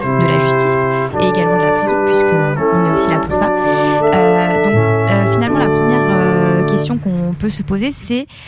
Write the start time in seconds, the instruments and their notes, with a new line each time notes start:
0.00 tuba C3, trombone E4, horn G4, trumpet C5
1.11 tuba F#3, trombone D4, horn A4, trumpet D5
1.85 tuba G3, horn G4, trumpet B4
2.55 tuba A3, trombone C#4, horn E4, trumpet A4
2.91 tuba G3
3.28 tuba F#3, trombone D4, horn F#4, trumpet D5
3.63 tuba D3
3.98 tuba A3, horn A4, trumpet E5
4.72 tuba A2, trombone C#4
5.11 horn G4
5.44 tuba D3, trombone A3, horn F#4, trumpet D5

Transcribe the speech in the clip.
de la justice, et également de la prison, puisque euh, on est aussi là pour ça. Euh, donc, euh, finalement, la première euh, question qu'on peut se poser, c'est